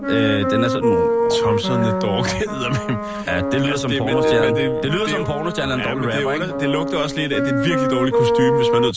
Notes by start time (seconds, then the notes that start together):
0.00 C#4
0.40 C4
0.80 A#3
1.62 F#3
2.45 G#3
3.24 C#3
4.07 D#3
4.86 G#3
6.46 C#3
7.30 C#4
7.68 C4
8.10 A#3